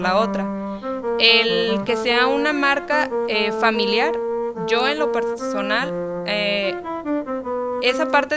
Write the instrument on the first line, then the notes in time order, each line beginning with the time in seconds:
bassoon
0.00 G3
0.81 C4
1.02 A#3
1.26 A3
1.47 F3
1.66 G3
1.85 A3
2.06 A#3
2.47 F4
2.90 C4
3.09 A#3
3.32 A3
3.72 A#3
4.54 A3
4.96 A#3
5.38 C4
5.79 F3
6.61 F4
6.83 E4
7.04 D4
7.25 C4
7.42 B3
7.85 C4